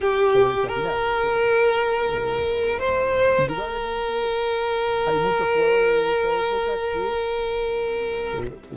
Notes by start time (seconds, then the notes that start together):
0.00 G4
0.68 A#4
2.79 C5
3.48 A#4